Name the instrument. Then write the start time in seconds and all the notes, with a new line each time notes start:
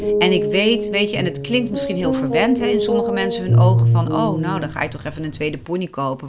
tuba
0.00 G#3
1.14 C#3
1.72 C#4
2.03 C4
2.29 A#3
2.59 G#3
2.87 A#3
3.47 A#2
4.04 D#3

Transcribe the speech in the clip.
En ik weet, weet je, en het klinkt misschien heel verwend hè, in sommige mensen hun ogen van, oh, nou, dan ga je toch even een tweede pony kopen.